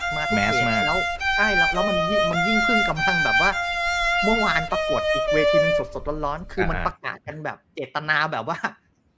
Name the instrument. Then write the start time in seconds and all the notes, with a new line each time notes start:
violin
0.00 F5
1.20 G5
1.74 D#5
2.33 F5
2.96 G5
3.52 F5
4.71 D#5
5.26 D5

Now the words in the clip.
มาทุกแมสเพจมากแล้วใช่แล้วแล้วมันยิ่งมันยิ่งพึ่งกำลังแบบว่าเมื่อวานประกวดอีกเวทีหนึ่งสดๆร้อนๆคือมันประกาศกันแบบเจตนาแบบว่า